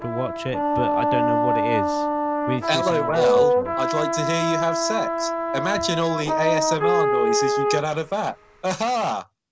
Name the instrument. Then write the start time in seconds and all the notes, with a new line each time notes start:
trombone
0.00 E4
0.52 D4
2.61 E4
3.14 B3
3.65 E4
6.27 D#4
6.80 G#4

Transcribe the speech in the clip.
to watch it. But I don't know what it is. We need to do some more LOL. I'd like to hear you have sex. Imagine all the ASMR noises you get out of that. Aha!